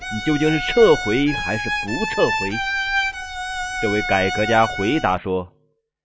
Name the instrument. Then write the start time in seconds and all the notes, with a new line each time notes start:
violin
0.00 F#5
1.26 G#5
1.87 A5
2.51 G5
3.12 F#5